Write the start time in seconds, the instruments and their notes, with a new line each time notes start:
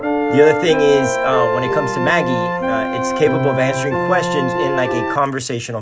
0.00 tuba D4, trombone D4, horn A4, trumpet F5
0.68 tuba C4, trombone E4, horn C5, trumpet G5
1.00 tuba A#3
1.29 tuba A3, trombone F4, trumpet A5
1.63 tuba G3, horn A#4
1.95 tuba F3, horn C5
2.59 tuba C4, trumpet G5
3.24 tuba C3, trombone E4
3.90 tuba F3, trombone F4, trumpet A5
4.53 tuba F4
4.83 tuba E4, trombone G4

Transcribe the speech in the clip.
the other thing is uh, when it comes to maggie uh, it's capable of answering questions in like a conversational